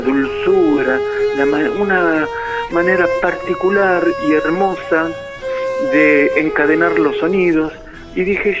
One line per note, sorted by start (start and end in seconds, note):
0.00 2.14 G#4
2.16 2.69 A#4
2.71 3.24 C5
3.26 5.41 C#5
5.41 6.44 C5
6.44 7.51 G#4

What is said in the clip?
dulzura, la una manera particular y hermosa de encadenar los sonidos. Y dije,